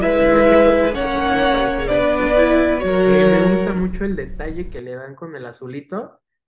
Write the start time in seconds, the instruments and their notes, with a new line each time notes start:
0.00 cello G#3, viola E4, violin B4 E5
0.92 cello A#3, viola C#4, violin C#5 F#5
1.87 cello B3, viola D4, violin B4 D5
2.36 viola E4
2.79 cello F#3, viola F#4, violin C#5
2.86 violin A#4